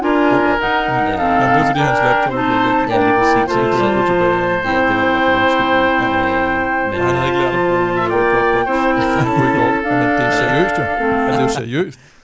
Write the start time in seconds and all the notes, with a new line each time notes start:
0.00 D4 F4 A#4 G#5
0.58 D#4 F#5
1.17 C4 A4 F5
1.73 D4 A#4 G5
2.29 C4 D#4 C5
2.35 A5
2.89 A#3 D4 D5 G5
3.17 E4
3.45 A3 F4 C5 A5
3.77 G3
4.05 F3
4.63 C4 E4 G5
6.92 F4 A5
7.52 F3
7.95 E5
8.09 A#3 D5 G5
8.65 C4 E4 C5
8.97 A#4
9.23 C#4 A4 A5
9.83 D4 F5
10.97 A3 C4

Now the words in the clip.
brug af det. Mm. Øh, Nå, og men det var fordi, hans laptop var blevet væk. Ja, lige præcis. så de kunne ikke gå tilbage. Og, Ja, det var i hvert fald undskyldningen. Ja. Øh, men, og han havde øh, ikke lært at bruge uh, Dropbox, så han kunne ikke over. Jamen, det er, Er seriøst jo. At det er jo seriøst.